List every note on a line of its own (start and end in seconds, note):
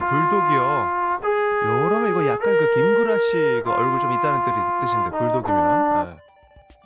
0.00 1.21 F4
1.23 2.40 G#4
2.40 3.61 A#4
3.65 5.12 F4
5.12 5.42 D#4
5.47 6.05 D4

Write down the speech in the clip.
불독이요. 요러면 이거 약간 그 김구라 씨 그 얼굴 좀 있다는 뜻인데, 불독이면. 예.